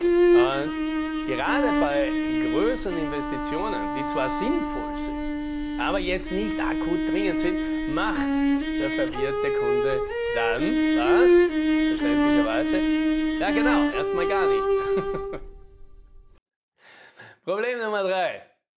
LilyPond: \new Staff \with { instrumentName = "viola" } { \time 4/4 \tempo 4 = 125 f'4 dis'2 d'4 | dis'2 d'2~ | d'1~ | d'4 dis'2.~ |
dis'4 cis'4 dis'4 gis'4~ | gis'4 ais'4 dis'4 f'4 | dis'4 d'4 dis'2 | d'4 g'2. | }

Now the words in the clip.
Und gerade bei größeren Investitionen, die zwar sinnvoll sind, aber jetzt nicht akut dringend sind, macht der verwirrte Kunde dann was? Verständlicherweise? Ja, genau, erstmal gar nichts. Problem Nummer drei.